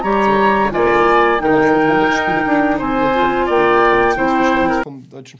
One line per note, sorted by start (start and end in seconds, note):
0.00 0.72 G3
0.00 0.70 G4
0.00 0.72 C#5
0.00 0.69 A#5
0.70 1.40 A#3
0.70 1.38 F4
0.70 1.42 D5
0.70 1.40 G#5
1.38 2.09 D#3
1.38 3.11 D#4
1.38 2.78 A#4
1.38 2.78 G5
2.09 2.44 D#4
2.46 2.80 D4
2.78 3.48 C4
2.78 3.45 C5
2.78 3.48 G#5
3.14 4.15 F4
3.45 4.17 A#3
3.45 4.14 D5
3.45 4.83 G5
4.15 4.83 C4
4.15 4.83 E4
4.15 4.68 C5
4.68 4.83 A#4